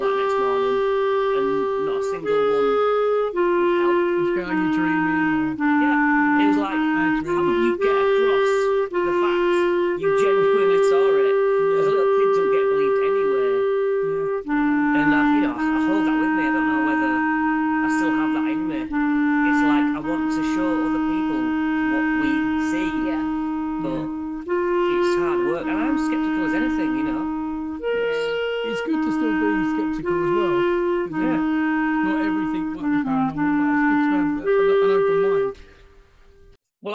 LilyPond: \new Staff \with { instrumentName = "clarinet" } { \time 4/4 \tempo 4 = 54 g'2 gis'4 f'4 | dis'4 d'4 dis'8 f'8 g'4 | f'4 g'2.~ | g'4 d'4 dis'2~ |
dis'4 d'4 dis'2~ | dis'2 f'4 dis'4~ | dis'4 ais'4 dis'4 f'4 | dis'4. d'16 c'16 d'4 g'4 | }